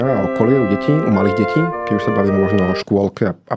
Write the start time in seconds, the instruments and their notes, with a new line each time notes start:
0.00 tuba C4, trombone G4, horn C5, trumpet E5
1.13 tuba A3, trombone F4, trumpet F5
1.71 tuba A#3, horn A#4, trumpet D5
1.99 tuba G#3
2.26 tuba G3, trombone G4, trumpet D#5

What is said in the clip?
a okolie u detí, u malých detí, keď už sa bavíme možno o škôlke a